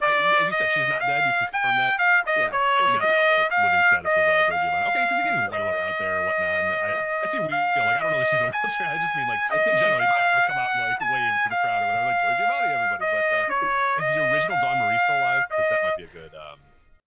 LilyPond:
\new Staff \with { instrumentName = "trumpet" } { \time 4/4 \tempo 4 = 120 d''4 dis''4 f''4 g''4 | f''8 dis''8 cis''4 dis''4 f''4 | dis''4 f''2 dis''4~ | dis''2. f''4 |
dis''4 gis''2 dis''4 | f''4 fis''4 gis''4 f''4~ | f''2 dis''4 cis''4 | dis''4 f''2 dis''4 | }